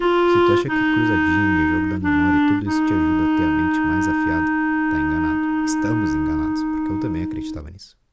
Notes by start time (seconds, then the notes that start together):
0.00 F4
0.66 D#4
2.00 D4
2.62 D#4